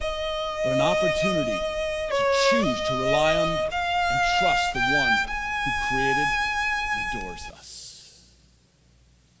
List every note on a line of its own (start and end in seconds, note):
0.00 2.10 D#5
2.10 2.62 C#5
2.62 3.67 D#5
3.71 4.74 F5
4.74 5.26 G5
5.27 7.50 G#5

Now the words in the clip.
but an opportunity to choose to rely on and trust the one who created and adores us.